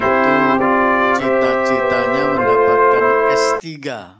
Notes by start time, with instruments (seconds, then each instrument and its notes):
0.00 tuba C4, trombone E4, horn G4, trumpet C5
0.60 trombone F4, trumpet D5
1.20 trombone G4, horn C5, trumpet E5
1.78 tuba B3
2.37 tuba A3, trombone F4, trumpet C5
3.00 trombone E4